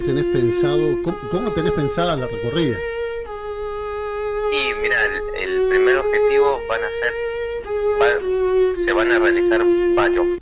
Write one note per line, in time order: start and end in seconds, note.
0.00 1.07 F4
1.07 2.16 G#4
2.17 3.25 A#4
3.25 5.43 G#4
5.44 5.99 F#4
5.99 6.54 G#4
6.55 7.64 A#4
7.64 8.19 G#4
8.20 8.74 F#4
8.74 10.38 F4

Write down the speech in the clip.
tenés pensado? ¿Cómo, cómo tenés pensada la recorrida? Y mira, el, primer objetivo van a ser, se van a realizar varios,